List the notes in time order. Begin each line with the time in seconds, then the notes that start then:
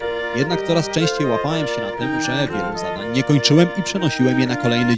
0.00 A#3 F4 A#4 D5
0.48 G3 G4 D#5
0.96 A3 F4 C5 F5
1.22 D#5
1.46 A#3 A#4 D5
1.98 D#3 D#4 G5
2.22 D4
2.47 F3 C4 A4 F5
2.72 F4 D#5
2.97 A#3 A#4 D5
3.93 D#4 G5
4.45 D4 F4 F5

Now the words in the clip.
Jednak coraz częściej łapałem się na tym, że wielu zadań nie kończyłem i przenosiłem je na kolejny